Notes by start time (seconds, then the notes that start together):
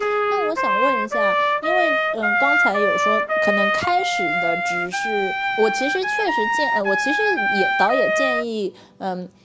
0.00 G#4
0.56 C5
1.10 D5
1.62 D#5
2.21 F5
2.73 D5
3.28 D#5
3.81 F5
4.91 G5
6.01 G#5
6.27 A#5
6.83 G#5
7.36 G5
7.88 D#5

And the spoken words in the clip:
那我想问一下，因为嗯，刚才有说可能开始的只是我，其实确实建，呃，我其实也导演建议，嗯，